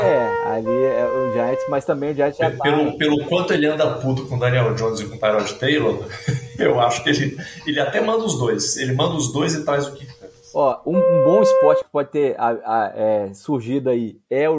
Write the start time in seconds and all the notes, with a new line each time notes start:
0.01 A#4
0.64 C5
1.82 A#4
10.92 C5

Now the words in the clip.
É, ali é o Giants, mas também o Giants já tá... pelo, pelo quanto ele anda puto com o Daniel Jones e com o Tyrod Taylor, eu acho que ele, ele até manda os dois. Ele manda os dois e traz o Kirk Cousins. Ó, um, um bom esporte que pode ter a, a, é, surgido aí é o